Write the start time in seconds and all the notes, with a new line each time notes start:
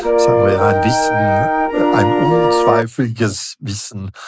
0.00 A#3 F4 A#4 D5
0.57 D#3 D#4 G5
1.12 D#4
1.68 D4 F4 A#5
2.28 A#3 D5